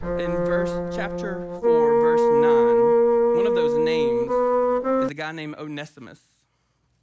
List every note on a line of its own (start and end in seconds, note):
0.01 1.61 F3
1.61 4.26 A#3
4.26 4.80 B3
4.83 5.09 C4